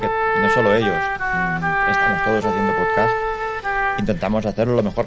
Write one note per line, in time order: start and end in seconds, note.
0.00 0.80 A4
0.80 1.18 G4
1.18 1.59 F#4
1.61 2.41 G4
2.41 3.63 A4
3.63 4.03 G4